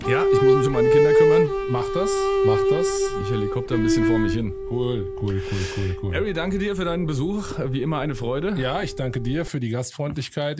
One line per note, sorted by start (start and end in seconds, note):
0.03 0.73 G4
0.73 1.46 A4
1.46 3.66 G4
3.70 4.41 E4
4.41 9.48 G4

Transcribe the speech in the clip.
Ja, ich muss mich um meine Kinder kümmern. Mach das, mach das. Ich helikopter ein bisschen vor mich hin. Cool, cool, cool, cool, cool. Harry, danke dir für deinen Besuch. Wie immer eine Freude. Ja, ich danke dir für die Gastfreundlichkeit.